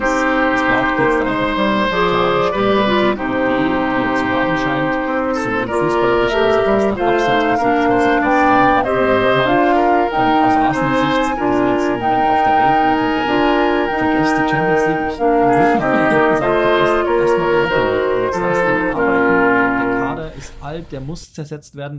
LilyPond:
<<
  \new Staff \with { instrumentName = "flute" } { \time 4/4 \tempo 4 = 95 c''2. d''4~ | d''4 c''2.~ | c''4 d''4 e''4 f''4~ | f''4 g''4 dis''4 f''4 |
g''4 gis''2 g''4~ | g''8 gis''4. g''2 | f''4 dis''2 cis''4 | c''2 ais'2 | }
  \new Staff \with { instrumentName = "oboe" } { \time 4/4 g'2 c''2 | b'4 g'2.~ | g'8 a'8 ais'2 c''4 | ais'8 c''8 d''4 c''4. ais'8~ |
ais'4 c''4 ais'2~ | ais'1~ | ais'8 gis'8 g'4 c''4 ais'4~ | ais'4 a'4 f'2 | }
  \new Staff \with { instrumentName = "clarinet" } { \time 4/4 dis'2. gis'4 | g'8 f'8 dis'2.~ | dis'4 f'4 g'4 f'8 dis'8 | d'2 g'4 f'4 |
dis'2 f'4 dis'4~ | dis'4 f'4 dis'2 | d'4 dis'4 f'2 | fis'4 f'8 dis'8 cis'2 | }
  \new Staff \with { instrumentName = "bassoon" } { \time 4/4 c'4. ais8 gis8 g8 f4 | g4 c2. | c'4 ais4 a8 g8 a4 | ais4 b4 c'4 d'4 |
dis'4 c'4 d'4 dis'4~ | dis'4 d'4 dis'4 dis4 | ais4 c'8 ais8 a4 ais4 | dis4 f4 ais,2 | }
>>